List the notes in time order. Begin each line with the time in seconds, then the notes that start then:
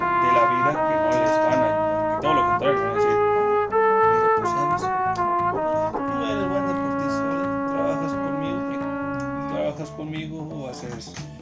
0.00 F4
0.74 D#4
2.23 F4
2.63 G4
2.95 G#4
3.71 A4
4.42 F4
4.81 F#4
5.17 F4
5.55 D#4
5.97 C#4